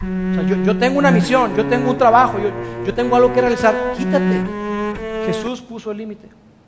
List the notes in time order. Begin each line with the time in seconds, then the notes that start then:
0.01 F#3
0.99 F3
1.25 D#3
1.49 C#3
1.97 A#2
2.97 B2
3.47 B3
3.96 F#3
4.46 G#3
4.96 A3